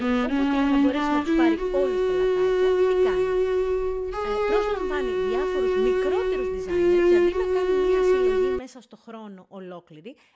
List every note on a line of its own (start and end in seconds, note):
0.00 0.28 B3
0.28 0.92 C#4
0.93 1.25 D4
1.26 1.57 E4
1.57 4.12 F#4
4.12 4.76 G#4
4.76 6.67 F#4
6.68 7.32 F4
7.32 8.59 F#4